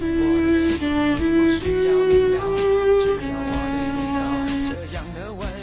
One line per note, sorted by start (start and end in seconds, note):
0.00 0.79 E4
0.79 1.19 D4
1.19 1.58 E4
1.61 2.39 F#4
2.39 3.18 G4
3.19 4.74 C#4